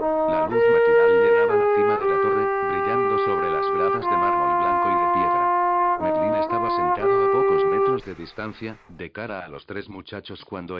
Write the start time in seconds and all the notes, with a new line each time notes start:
0.00 D#4
0.50 A#4
1.49 G#4
2.00 G4
4.01 F4
5.99 D#4
6.49 F4
6.99 G4